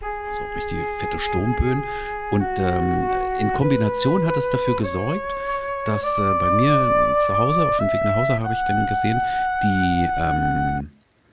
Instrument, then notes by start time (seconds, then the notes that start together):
flute
0.01 G#4
2.39 F#4
3.61 B4
4.82 C#5
6.02 D5
7.78 E5
8.43 F#5